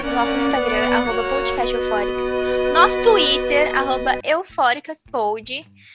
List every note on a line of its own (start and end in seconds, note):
0.00 0.53 A#3
0.00 0.54 C#4
0.00 1.06 D5
0.00 1.61 F#5
0.54 1.07 B3
0.54 1.08 B3
1.06 1.58 A#3
1.06 4.21 F#4
1.06 1.59 C#5
1.58 4.21 B3
1.58 4.21 B4
1.58 4.21 D#5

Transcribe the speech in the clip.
O nosso Instagram, arroba podcasteufóricas. Nosso Twitter, arroba eufóricaspod.